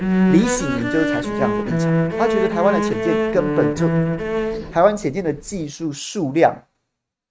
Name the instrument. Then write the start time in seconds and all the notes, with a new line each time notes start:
cello
0.00 F#3
0.41 B3
0.59 C#4
0.81 D4
1.23 G#3
1.69 E3
2.10 A3
2.51 G#3
2.92 A3
3.34 D3
3.77 E3
4.18 A3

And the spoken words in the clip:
李喜明就是采取这样的立场的，他觉得台湾的浅舰根本就台湾浅舰的技术数量